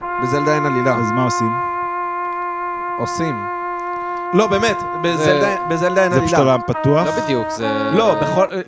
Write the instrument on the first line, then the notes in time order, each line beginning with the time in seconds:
trombone
0.01 F4
6.72 D#4
7.60 C#4
8.05 D#4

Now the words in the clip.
בזלדה אין עלילה. אז מה עושים? עושים. לא, באמת, בזלדה- בזלדה אין זה פשוט עלילה. עולם פתוח? לא בדיוק, זה... לא, בכל...